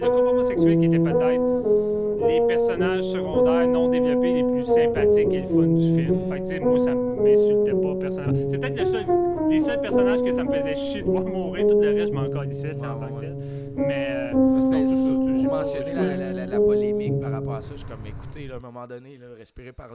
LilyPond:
\new Staff \with { instrumentName = "tuba" } { \time 4/4 \tempo 4 = 109 b4 e4 b4 gis4 | ais4 fis4 b2~ | b8 ais8 gis8 fis8 e4 fis4 | b4 gis4 fis4 cis4 |
fis'8 f'8 dis'8 cis'8 b4 cis'4 | fis4 gis4 cis2~ | cis4 cis'4 c'2 | cis'4 fis4 gis4 cis4 | }